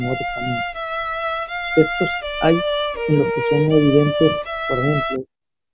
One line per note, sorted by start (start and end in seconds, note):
0.00 0.74 F5
0.74 1.47 E5
1.47 2.22 F5
2.22 2.95 D5
2.95 3.69 A#4
3.69 4.43 D5
4.45 5.16 E5